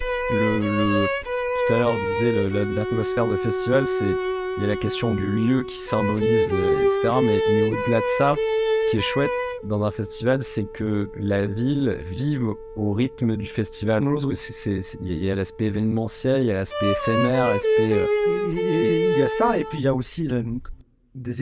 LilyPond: \new Staff \with { instrumentName = "violin" } { \time 4/4 \tempo 4 = 97 b'4 cis''4 b'4 ais'4 | fis'1~ | fis'4. b'8 a'8 g'4 a'8~ | a'8 b'4 a'4 b'4 a'8~ |
a'1~ | a'1~ | a'2. d''8 cis''8 | b'8 a'8 gis'4 a'2 | }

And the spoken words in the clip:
le, le, tout à l'heure, on disait l'atmosphère de festival, c'est, il y a la question du lieu qui symbolise, euh, etc. Mais, mais au-delà de ça, ce qui est chouette dans un festival, c'est que la ville vive au rythme du festival. Que il y a l'aspect événementiel, il y a l'aspect éphémère, l'aspect. euh, Il y a ça, et puis il y a aussi la- des